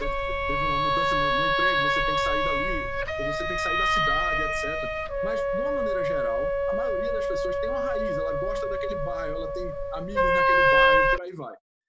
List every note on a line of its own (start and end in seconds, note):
0.00 3.05 C#5
3.06 5.09 D#5
5.09 10.15 C#5
10.15 11.17 C5